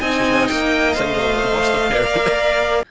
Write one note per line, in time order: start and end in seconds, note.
0.00 0.48 C4
0.00 0.95 D#4
0.00 1.91 D#5
0.00 0.48 G#5
0.48 0.96 A#3
0.48 0.93 G5
0.93 1.92 A3
0.93 1.88 C5
0.93 2.83 F5
1.88 2.83 A#3
1.88 2.83 A#4
1.88 2.83 D5